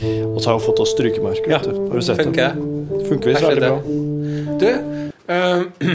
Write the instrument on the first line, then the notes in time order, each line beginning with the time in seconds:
tuba
0.00 A2
0.60 A3
1.60 G3
1.91 F3
2.24 E3
2.52 D3
2.88 G3
3.19 A3
3.84 D3
4.45 D4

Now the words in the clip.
Og så har jo fått oss strykemerker. Ja. Har du sett Funker det? Funker visst veldig bra. Du, uh,